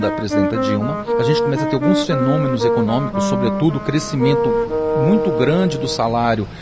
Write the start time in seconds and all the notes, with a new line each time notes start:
0.00 D#4
0.29 D4
0.53 C4
0.79 G#3
1.05 A#3
1.54 D#4
1.80 D4
2.09 C4
2.58 A#3
2.86 G#3
3.12 G3
3.68 G#3
4.18 A#3
4.67 D#3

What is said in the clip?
da presidenta Dilma, a gente começa a ter alguns fenômenos econômicos, sobretudo o crescimento muito grande do salário